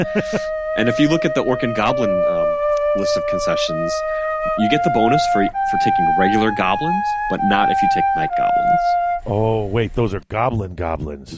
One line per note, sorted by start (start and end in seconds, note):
0.00 1.83 D#5
1.83 3.66 D5
3.66 4.57 D#5
4.57 5.50 F5
5.53 6.43 G5
6.43 7.35 G#5
7.37 8.29 G5
8.29 9.21 F5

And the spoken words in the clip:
and if you look at the orc and goblin um, list of concessions, you get the bonus for for taking regular goblins, but not if you take night goblins. Oh wait, those are goblin goblins.